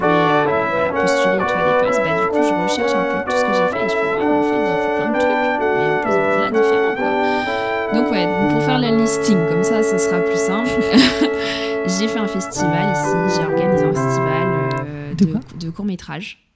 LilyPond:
<<
  \new Staff \with { instrumentName = "trumpet" } { \time 4/4 \tempo 4 = 129 d''4 e''4 fis''4 d''4 | e''4 fis''2 d''4 | e''4 fis''2 g''4 | fis''4 e''4 fis''4 g''4~ |
g''4 fis''2 e''4~ | e''1~ | e''2. fis''4 | b'4 g'4 c''2 | }
  \new Staff \with { instrumentName = "horn" } { \time 4/4 a'4. b'8 cis''4 b'4~ | b'8 a'4 b'8 cis''4 b'4 | a'2. b'4 | fis'4 b'4 a'4 g'4 |
a'1~ | a'1~ | a'1 | g'1 | }
  \new Staff \with { instrumentName = "trombone" } { \time 4/4 fis'4 e'4 cis'4 fis'4 | e'4 d'4 cis'4 fis'4 | e'4 d'2.~ | d'2 cis'4 d'4 |
e'4. d'4. cis'4~ | cis'1~ | cis'2. d'4~ | d'4 b4 e'2 | }
  \new Staff \with { instrumentName = "tuba" } { \time 4/4 d'4 cis'4 ais4 b4 | cis'4 d'4 ais4 b4 | cis'4 d'4 cis'4 b4 | a4 g4 a4 b4 |
cis'4 d'4 d4 a4~ | a1~ | a2. d4 | g8 f8 e8 d8 c2 | }
>>